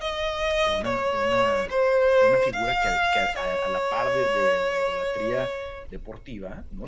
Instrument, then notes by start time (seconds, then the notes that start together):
violin
0.00 D#5
0.84 C#5
1.70 C5
2.52 F5
3.35 C#5